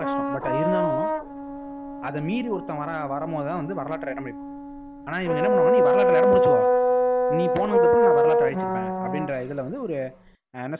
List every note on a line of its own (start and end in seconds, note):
0.00 0.41 C#4
0.44 1.22 D#4
1.22 5.25 C#4
5.25 7.68 B3
7.70 8.51 A#3
8.52 9.33 F#3